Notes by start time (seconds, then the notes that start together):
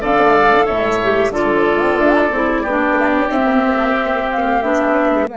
0.00 D3 A4 D5 F5
0.65 A2 C#5 E5
1.02 G4
1.30 D3 F4 A4 D5
1.98 D4
2.31 C4 E4
2.62 B3 D4 G4
3.28 C4 E5
4.31 F5
4.62 B3 D4 E5